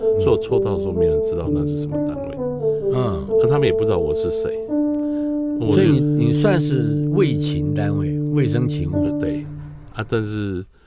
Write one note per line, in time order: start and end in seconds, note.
0.00 0.47 A3
0.49 0.94 G3
0.94 1.41 A3
1.44 1.90 D3
1.91 2.13 D4
2.13 2.37 C#4
2.37 2.60 B3
2.60 2.80 A3
2.80 3.27 G3
3.28 4.68 A3
4.68 5.62 D4
5.63 8.91 D3
8.92 9.39 D4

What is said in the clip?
所以我抽到的时候没有人知道那是什么单位，嗯，啊，他们也不知道我是谁。所以你你算是卫勤单位，卫生勤务对。啊，但是